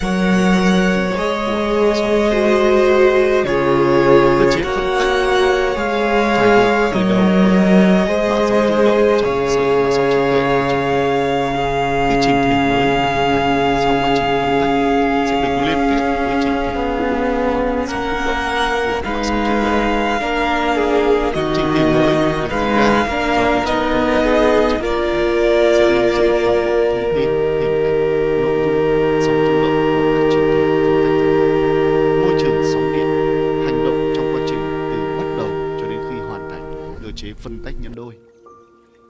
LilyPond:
<<
  \new Staff \with { instrumentName = "violin" } { \time 4/4 \tempo 4 = 52 fis''4 dis''2 cis''4 | fis''4 f''4 dis''2 | f''1~ | f''2.~ f''8 fis''8~ |
fis''8 f''2 dis''4 f''8~ | f''8 dis''4 d''2 dis''8~ | dis''1~ | dis''1 | }
  \new Staff \with { instrumentName = "violin" } { \time 4/4 cis''2 c''4 gis'4 | cis''2. c''4 | cis''2 gis'2~ | gis'2.~ gis'8 ais'8~ |
ais'8 b'4 ais'8 gis'8 fis'4 b'8 | ais'4 gis'8 ais'2~ ais'8~ | ais'1~ | ais'1 | }
  \new Staff \with { instrumentName = "viola" } { \time 4/4 ais'4 gis'4 fis'4 f'4 | fis'4 gis'4 ais'4 gis'4~ | gis'2 cis'2~ | cis'1~ |
cis'8 dis'4 d'4 dis'4. | d'8 dis'4 f'2 g'8~ | g'1~ | g'1 | }
  \new Staff \with { instrumentName = "cello" } { \time 4/4 fis4 gis2 cis4 | ais4 gis4 fis4 gis4 | cis1~ | cis4. cis'4 b4 ais8~ |
ais8 gis4 ais4 dis4 gis8 | ais8 b4 ais2 dis8~ | dis1~ | dis1 | }
>>